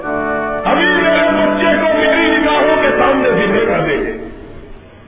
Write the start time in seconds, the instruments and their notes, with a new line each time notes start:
0.00 bassoon D3, clarinet A3, oboe F#4, flute D5
0.61 bassoon F#3, clarinet D4, oboe A4
1.23 bassoon G3, oboe B4, flute E5
1.87 bassoon A3, clarinet C#4, oboe A4
2.50 bassoon D3, clarinet F#4, flute D5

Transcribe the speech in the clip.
ابھی میرے بچے کو میری نگاہوں کے سامنے دلے کر دیں گے۔